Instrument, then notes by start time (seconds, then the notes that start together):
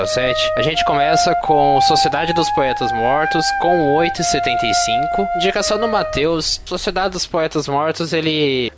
flute
0.00 D#5
0.73 F5
1.43 G5
2.09 G#5
2.78 G5
4.16 F5
5.54 D#5